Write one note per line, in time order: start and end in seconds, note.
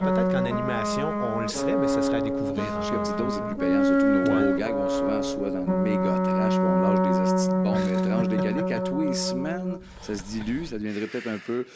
0.00 0.48 F#3
0.48 1.52 G#3
1.52 2.55 C#3
2.55 3.56 G#3
3.56 4.59 C#4
4.62 5.65 C#3
5.65 9.79 F#3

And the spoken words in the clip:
Peut-être qu'en animation, on le serait, mais ce serait à découvrir. Je que petite dose est plus payant, surtout que nos gros gags vont souvent soit dans le méga trash, puis on lâche des hosties de bombes étranges décalées, qu'à tous les semaines, ça se dilue, ça deviendrait peut-être un peu.